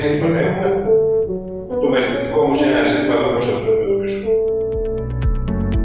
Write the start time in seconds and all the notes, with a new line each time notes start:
0.00 D3
0.20 E3
0.43 F#3
0.62 G3
0.84 A3
1.26 F#3
1.69 B3
2.10 C#4
2.56 D4
3.19 C#4
3.40 B3
3.63 A3
3.84 G3
4.23 A3